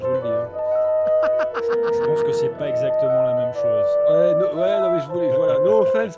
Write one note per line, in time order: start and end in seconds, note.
0.00 0.21 C5
0.21 0.46 D5
0.52 1.53 D#5
1.53 2.54 A#4
2.57 3.54 D#5
3.54 4.54 D5
4.54 5.05 E5
5.08 6.08 C5